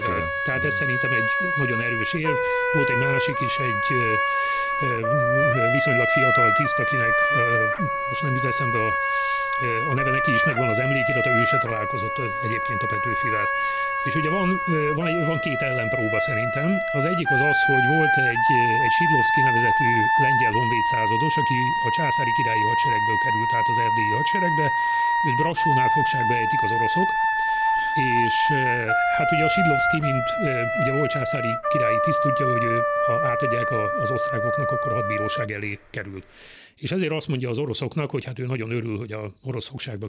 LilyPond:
\new Staff \with { instrumentName = "trumpet" } { \time 4/4 \tempo 4 = 54 cis''2 b'4 cis''4~ | cis''8 d''8 e''4 d''4 cis''4~ | cis''4 d''8 e''4 cis''4.~ | cis''4. e''2 g''8~ |
g''8 a''2 ais''4.~ | ais''2. a''4~ | a''2 f''4 e''4~ | e''8 d''2.~ d''8 | }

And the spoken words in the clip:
Petőfivel. Tehát mm. ez szerintem egy nagyon erős érv. Volt egy másik is, egy viszonylag fiatal tiszt, akinek most nem jut eszembe a a neve neki is megvan az emlékirata, ő se találkozott egyébként a Petőfivel. És ugye van, van, van két ellenpróba szerintem. Az egyik az az, hogy volt egy, egy Sidlovski nevezetű lengyel honvéd százados, aki a császári királyi hadseregből került át az erdélyi hadseregbe. Őt Brassónál fogságba ejtik az oroszok, és hát ugye a Sidlovski, mint ugye volt császári királyi tiszt, tudja, hogy ő, ha átadják az osztrákoknak, akkor hadbíróság elé kerül. És ezért azt mondja az oroszoknak, hogy hát ő nagyon örül, hogy a orosz fogságba